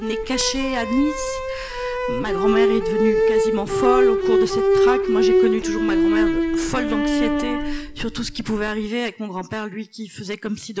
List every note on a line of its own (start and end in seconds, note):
0.00 0.28 A4
0.29 0.57 B4
0.57 1.68 C5
1.68 2.24 B4
2.26 2.80 G4
2.80 3.64 A4
3.68 4.19 G4
4.19 4.47 F#4
4.49 5.03 G4
5.03 5.59 F#4
5.62 6.74 E4
6.74 7.86 D4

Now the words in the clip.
né caché à Nice. Ma grand-mère est devenue quasiment folle au cours de cette traque. Moi, j'ai connu toujours ma grand-mère folle d'anxiété sur tout ce qui pouvait arriver avec mon grand-père, lui qui faisait comme si de